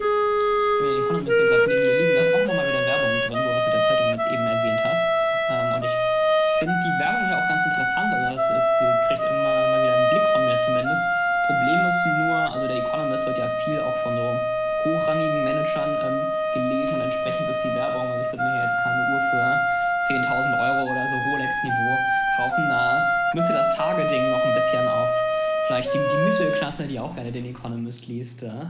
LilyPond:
\new Staff \with { instrumentName = "clarinet" } { \time 4/4 \tempo 4 = 72 gis'4. ais'8 b'4 cis''4 | dis''4 e''2 dis''4 | fis''2 e''4 dis''4~ | dis''4 f''2 dis''4~ |
dis''1~ | dis''2 f''2~ | f''4 gis''4 g''4 f''4 | e''8 dis''2~ dis''8 cis''4 | }